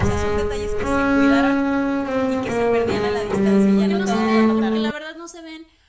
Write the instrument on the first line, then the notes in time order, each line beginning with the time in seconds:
double bass
0.00 G#3
0.82 C#4
2.05 C4
2.48 A#3
2.91 G#3
3.33 G3
4.11 A3